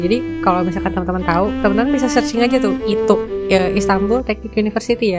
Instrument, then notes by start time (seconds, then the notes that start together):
viola
0.00 E4
1.20 D4
1.43 C4
1.86 D4
2.33 C4
2.80 A3
3.28 G3